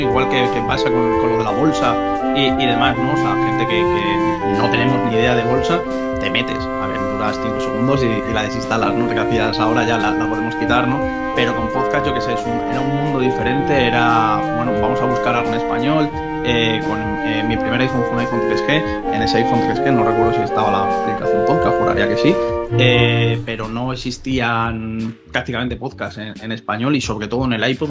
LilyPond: <<
  \new Staff \with { instrumentName = "flute" } { \time 4/4 \tempo 4 = 82 b'4 c''4 d''4 e''8 f''8 | g''4 a''4 g''8 f''4. | e''1 | f''4 g''2. |
f''2 g''2 | f''2 g''2~ | g''4 gis''4 g''4 f''4 | g''4 f''4 d''4 ais'4 | }
  \new Staff \with { instrumentName = "flute" } { \time 4/4 g'4 a'4 g'2 | c''2 b'4 c''4~ | c''1 | ais'2. c''4~ |
c''4 ais'2~ ais'8 c''16 d''16 | c''4 ais'2. | c''2 ais'4 gis'4 | cis''4 c''4 ais'4 f'4 | }
  \new Staff \with { instrumentName = "viola" } { \time 4/4 d'4 e'4 d'4 c'8 d'8 | e'4 f'8 e'8 d'4 a'4 | g'1 | f'4 dis'2.~ |
dis'4 d'4 dis'2~ | dis'4 d'4 dis'2~ | dis'4 f'8 dis'8 cis'8 dis'8 f'4 | ais4 f'2 d'4 | }
  \new Staff \with { instrumentName = "tuba" } { \time 4/4 g4 a4 b4 c'4 | c4 f4 g4 a8 b8 | c'1 | d'4 dis'4. d'8 c'8 ais8 |
gis2 g8 f8 dis4 | gis4 ais4 dis4 dis'8 d'8 | c'8 ais8 gis4 ais8 c'8 cis'4 | g4 a4 ais4 ais,4 | }
>>